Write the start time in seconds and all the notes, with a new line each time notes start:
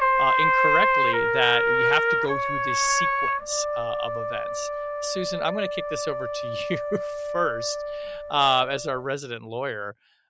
0.00 C5
1.13 A#4
2.27 C#5
3.39 D5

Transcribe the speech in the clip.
uh, incorrectly that we have to go through this sequence uh, of events. Susan, I'm going to kick this over to you first uh, as our resident lawyer.